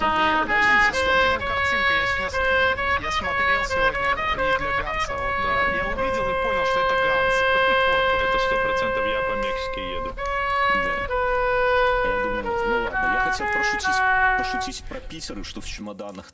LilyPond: \new Staff \with { instrumentName = "oboe" } { \time 4/4 \tempo 4 = 130 dis'4 gis'4 c''4 cis''4~ | cis''4 c''4 cis''8 dis''8 cis''4 | c''8 cis''8 dis''8 c''8 cis''8 dis''8 cis''4~ | cis''4 c''2.~ |
c''1~ | c''2 cis''2 | b'2. ais'4 | fis'4 gis'4 fis'2 | }